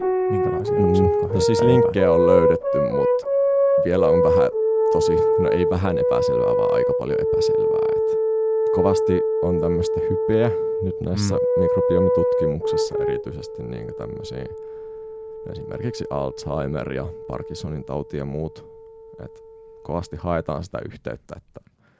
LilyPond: \new Staff \with { instrumentName = "horn" } { \time 4/4 \tempo 4 = 93 fis'4 gis'4 ais'4 b'4 | cis''8 b'8 cis''4 b'4 a'4~ | a'4 b'2 a'4~ | a'1~ |
a'4. b'2 a'8 | gis'8 a'2.~ a'8~ | a'1~ | a'1 | }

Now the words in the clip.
Minkälaisia Mm. No siis linkkejä on löydetty, mutta vielä on vähän tosi, no ei vähän epäselvää, vaan aika paljon epäselvää. Että kovasti on tämmöistä hypeä nyt näissä Mm. mikrobiomitutkimuksessa erityisesti niin tämmöisiä esimerkiksi Alzheimer ja Parkinsonin tauti ja muut. Et kovasti haetaan sitä yhteyttä, että